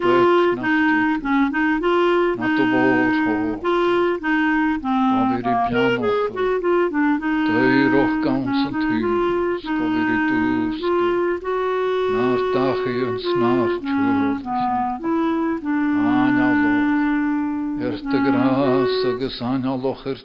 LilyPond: \new Staff \with { instrumentName = "clarinet" } { \time 4/4 \tempo 4 = 100 f'4 dis'4 cis'8 dis'8 f'4 | dis'2 f'4 dis'4 | c'4 ais8 ais'8 gis'8 fis'8 f'8 d'8 | dis'2 cis'8 dis'8 f'4 |
dis'2 f'4 fis'4~ | fis'2 f'4 cis'4 | b4 e'4 d'2~ | d'2 cis'4 fis'4 | }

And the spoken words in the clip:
byg nach digw, na do fod hoger, gofir i bianoch, dyroch gawns yn tŵs, gofir i dwsge, na'r dachi yn snar Er dy gras agus analoch er